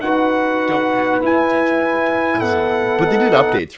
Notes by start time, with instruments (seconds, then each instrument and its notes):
0.00 tuba D#4, trombone F#4, horn B4, trumpet F#5
1.21 trombone E4, tuba E4, trumpet G#5
2.38 tuba B3, horn A4, trumpet F#5
3.02 trombone D#4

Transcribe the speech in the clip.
I don't have any intention of returning. So Uh, but they did updates,